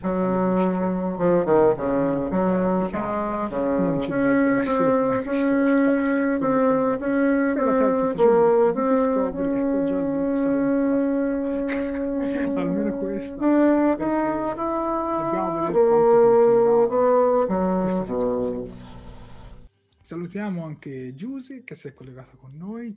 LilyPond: \new Staff \with { instrumentName = "bassoon" } { \time 4/4 \tempo 4 = 103 fis2 f8 dis8 cis4 | fis4 gis4 cis4 cis'4 | c'4 cis'2 c'4 | cis'4 c'4 ais4 c'4 |
cis'1~ | cis'2. d'4 | dis'4 e'2 ais4~ | ais4 b4 fis4 b,4 | }